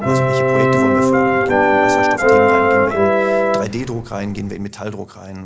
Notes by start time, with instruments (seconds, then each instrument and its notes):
0.00 tuba C3, trombone C4, horn G4, trumpet E5
0.73 tuba C4
1.12 trumpet F5
1.47 tuba B3, trombone D4, trumpet G5
2.17 tuba A3, trombone C4, horn C5, trumpet F5
2.89 tuba G3, trombone E4, trumpet E5
2.95 horn B4